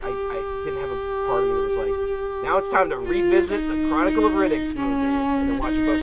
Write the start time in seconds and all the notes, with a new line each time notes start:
0.02 G4
3.05 F4
3.49 D#4
4.76 C#4
5.62 D#4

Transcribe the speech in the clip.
I I didn't have a part of me that was like, now it's time to revisit the Chronicle of Riddick movies and then watch them both.